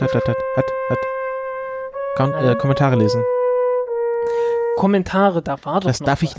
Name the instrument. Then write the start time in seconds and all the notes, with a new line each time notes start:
horn
0.00 C5
1.93 C#5
2.90 B4
3.87 A#4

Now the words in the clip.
halt, halt, halt, halt. Äh, Nein. Kommentare lesen. Kommentare, da war doch Das darf ich was.